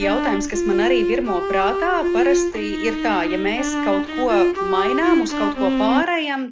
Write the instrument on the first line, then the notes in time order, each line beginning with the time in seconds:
viola
0.00 D4
0.52 F4
1.25 G4
2.01 F4
2.55 D#4
3.55 D4
4.08 D#4
4.29 F4
4.55 G4
5.02 E4
5.30 D4
5.54 C4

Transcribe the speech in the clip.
jautājums, kas man arī virmo prātā, parasti ir tā, ja mēs kaut ko mainām uz kaut ko pārējām,